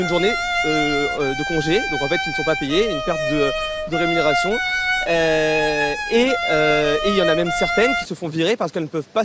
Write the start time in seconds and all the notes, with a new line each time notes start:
0.00 F5
1.20 G5
2.69 D#5
3.92 F5
4.50 F#5
5.06 G#5
6.27 F5
6.83 D#5
7.45 F5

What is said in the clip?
une journée euh, euh, de congé. Donc en fait, ils ne sont pas payés, une perte de, rémunération. et, il y en a même certaines qui se font virer parce qu'elles ne peuvent pas